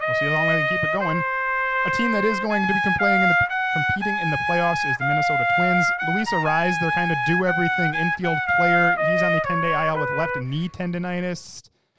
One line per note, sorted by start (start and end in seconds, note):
0.00 0.99 D#5
1.00 2.49 C5
2.49 2.98 G#5
2.99 3.48 F5
3.49 3.98 F#5
4.00 4.99 G#5
4.99 5.98 F5
5.98 6.23 F#5
6.25 6.45 A#5
6.45 7.44 G#5
7.45 7.92 F#5
7.92 8.17 G#5
8.23 8.47 F#5
8.47 8.96 F5
8.96 9.44 D#5
9.44 9.94 C#5
9.95 10.44 B4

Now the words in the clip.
we'll see how long they can keep it going. A team that is going to be competing in the competing in the playoffs is the Minnesota Twins. Luis Arraez, their kind of do everything infield player. He's on the 10 day IL with left knee tendonitis.